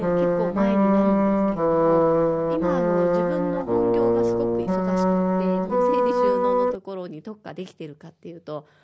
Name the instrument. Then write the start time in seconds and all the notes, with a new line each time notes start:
bassoon
0.00 F3
0.55 G3
1.55 E3
2.60 F3
3.65 A#2
4.66 F#3
5.68 B3